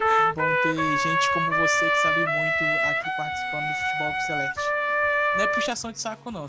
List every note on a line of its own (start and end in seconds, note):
0.00 0.36 A4
0.38 0.76 B4
0.77 1.50 C#5
1.50 2.26 D5
2.26 3.02 E5
3.03 4.55 F#5
4.56 5.70 D5